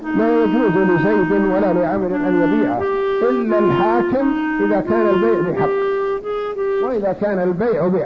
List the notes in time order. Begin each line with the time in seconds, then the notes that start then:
0.00 D#4
2.08 D4
2.77 G4
3.45 F4
4.15 D#4
4.83 F4
5.52 G4
6.21 G#4
6.55 G4